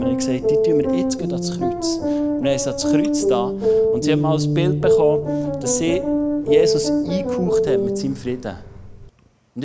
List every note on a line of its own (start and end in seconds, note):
0.00 0.40 C4
0.42 0.83 A3
0.84 1.18 C4
1.18 1.59 F3
1.60 1.79 F4
1.79 1.99 E4
2.01 2.41 D4
2.41 2.81 C#4
2.81 3.20 D4
3.20 3.61 G3
3.61 4.00 A3
4.00 4.80 D3
4.82 5.22 A3
5.25 5.43 D4
5.43 5.62 C#4
5.62 5.82 B3
5.86 6.03 C#4
6.03 6.43 D4
6.46 6.83 A3
6.83 7.04 D4
7.07 7.24 C#4
7.24 7.44 B3
7.45 7.65 A3
7.65 8.06 G3